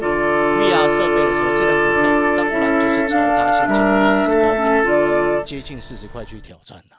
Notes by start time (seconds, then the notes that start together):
0.00 D3 F4 A4 D5
1.93 D4
2.50 C#4 E4 E5
3.06 D4 F5
3.67 G3 A#4 E5
4.24 A3 A4
4.56 C#4
4.83 D3 F4 D5